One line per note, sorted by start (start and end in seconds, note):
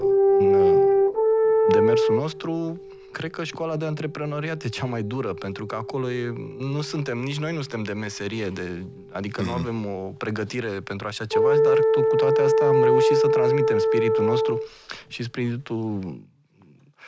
0.00 1.13 G4
1.14 2.24 A4
2.24 11.30 G4
11.31 14.70 A4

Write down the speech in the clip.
în demersul nostru, cred că școala de antreprenoriat e cea mai dură, pentru că acolo e, nu suntem, nici noi nu suntem de meserie, de, adică nu avem o pregătire pentru așa ceva, dar tot, cu toate astea am reușit să transmitem spiritul nostru și spiritul